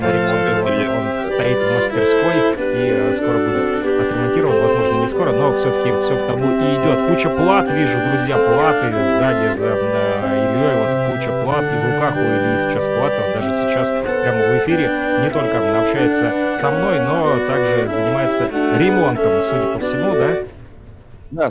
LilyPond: <<
  \new Staff \with { instrumentName = "clarinet" } { \time 4/4 \tempo 4 = 94 f''4 e''4 d''4 c''4 | b'4 a'4 g'4 c''4 | d''2 e''4. f''8 | g''4 f''4 e''4 d''4 |
e''2 fis''4 g''4 | d''4 e''4 fis''4 g''4 | e''4 fis''2 d''4 | e''4 fis''4 e''4 d''4 | }
  \new Staff \with { instrumentName = "horn" } { \time 4/4 c''2 b'4 a'4 | g'4 fis'4 g'4. fis'8 | g'1~ | g'4 a'4 g'8 a'8 b'4 |
c''4. b'8 a'4 b'4~ | b'4 c''2 b'4 | a'4. b'8 cis''4 b'4 | a'8 g'8 fis'8 gis'8 a'8 g'8 fis'4 | }
  \new Staff \with { instrumentName = "cello" } { \time 4/4 a'4 g'4. f'8 e'4 | d'2. c'4 | b2 c'2 | d'4 c'8 d'8 e'8 f'8 g'4~ |
g'2 d'2 | g'2 a'4 d'4 | e'4 d'4 cis'4 fis'4 | e'4 a8 b8 cis'4 d'8 fis'8 | }
  \new Staff \with { instrumentName = "tuba" } { \time 4/4 f4 c'4 g4 a4 | b8 c'8 d'8 c'8 b4 a4 | g2 c'2 | b4 a4 c'4 g4 |
c'4 c4 d4 g4~ | g4 c'4 b8 a8 b4 | cis'4 d'4 ais4 b4 | cis'4 d'4 a4 b8 a8 | }
>>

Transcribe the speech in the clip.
на ремонт, вот, он да. стоит в мастерской и э, скоро будет отремонтирован, возможно, не скоро, но все-таки все к тому и идет. Куча плат вижу, друзья, платы сзади за э, Ильей, вот куча плат, и в руках у Ильи сейчас платы, он даже сейчас прямо в эфире не только общается со мной, но также занимается ремонтом, судя по всему, да? Да,